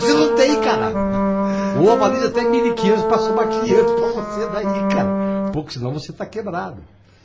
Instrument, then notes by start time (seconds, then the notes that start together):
bassoon
0.00 A#3
0.46 A3
0.92 G3
1.84 C4
2.33 A#3
2.75 A3
3.67 A#3
4.15 G#3
4.62 G3